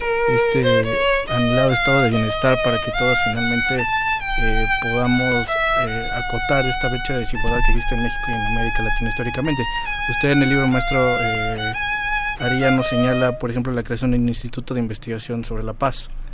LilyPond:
\new Staff \with { instrumentName = "violin" } { \time 4/4 \tempo 4 = 143 ais'4. c''8 cis''4 dis''4 | f''4 dis''2 f''4 | fis''4 a''4 g''2 | fis''4 e''4 fis''2~ |
fis''4. a''4 gis''4.~ | gis''2~ gis''8 ais''4 gis''8~ | gis''8 fis''4 f''2 fis''8 | gis''4. fis''8 f''8 dis''4. | }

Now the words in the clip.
este anhelado estado de bienestar para que todos finalmente eh, podamos eh, acotar esta brecha de desigualdad que existe en México y en América Latina históricamente. Usted en el libro maestro eh, nos señala, por ejemplo, la creación de un instituto de investigación sobre la paz.